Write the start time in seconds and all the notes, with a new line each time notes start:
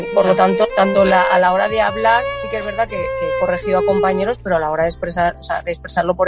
0.00 A#4
0.69 C5
1.42 C#5
2.89 C5
3.61 G#4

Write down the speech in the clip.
Por Ya. lo tanto, tanto la- a la hora de hablar, sí que es verdad que, que he corregido a compañeros, pero a la hora de expresar, o sea, de expresarlo por